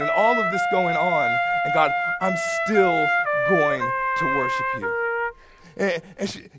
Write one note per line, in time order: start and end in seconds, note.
0.00 0.52 E5
0.52 2.20 F5
2.20 2.72 E5
2.73 3.25 F5
3.25 3.77 D5
3.79 4.81 C5
4.81 5.34 A#4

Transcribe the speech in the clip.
and all of this going on, and God, I'm still going to worship you. And, and she,